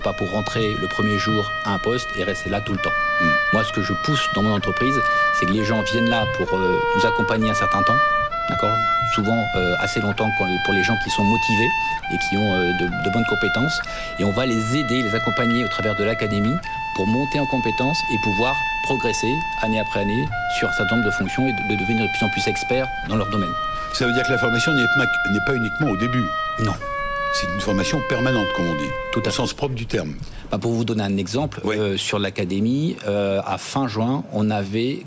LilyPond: \new Staff \with { instrumentName = "oboe" } { \time 4/4 \tempo 4 = 65 dis''2. d''4 | dis''4 d''4 c''4 ais'4 | d''4 e''4 f''4 g''4 | a''4 g''4 f''4 e''4~ |
e''2 a''2~ | a''2 f''4 g''4~ | g''4 dis''4 f''2 | dis''4 cis''4 c''2 | }